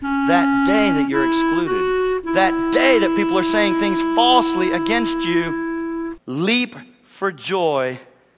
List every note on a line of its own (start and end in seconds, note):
0.02 1.11 C#4
1.11 1.64 E4
1.64 2.20 F#4
2.23 6.16 E4